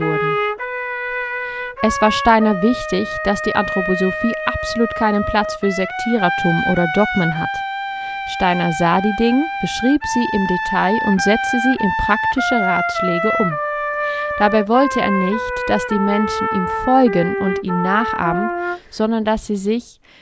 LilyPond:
\new Staff \with { instrumentName = "trumpet" } { \time 4/4 \tempo 4 = 102 gis'4 b'2 cis''4 | dis''1~ | dis''4. e''8 fis''8 g''4 fis''8~ | fis''8 g''2.~ g''8~ |
g''4 a''2 g''4 | a''4 f''4 e''4 d''4~ | d''4 c''4 b'4 a'4~ | a'4 g'4 a'4 f'4 | }